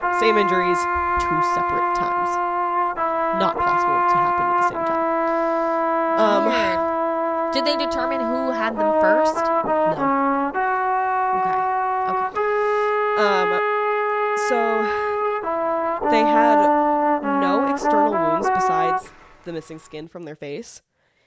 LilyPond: \new Staff \with { instrumentName = "trombone" } { \time 4/4 \tempo 4 = 101 f'1~ | f'4 e'4 f'2 | e'1~ | e'2~ e'8. dis'4 e'16~ |
e'16 dis'8 cis'4 fis'2~ fis'16~ | fis'8. gis'2.~ gis'16~ | gis'2 e'4 d'4~ | d'4 cis'4 d'8 e'8 fis'4 | }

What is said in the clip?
same injuries, two separate times. Not possible to happen at the same time. Um, Weird. Did they determine who had them first? No. Okay. Okay. Um, so they had no external wounds besides the missing skin from their face,